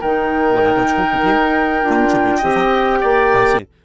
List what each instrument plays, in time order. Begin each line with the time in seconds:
0.00 bassoon D#3, clarinet D#4, oboe A#4, flute G5
1.23 bassoon D#4
1.82 bassoon D4, clarinet F4
2.37 bassoon C4, clarinet G4, oboe D#5
3.00 bassoon A#3, oboe D5